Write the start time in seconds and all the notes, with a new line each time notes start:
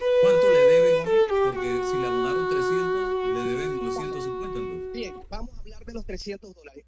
0.00 B4
1.04 A4
1.29 G4
1.55 F#4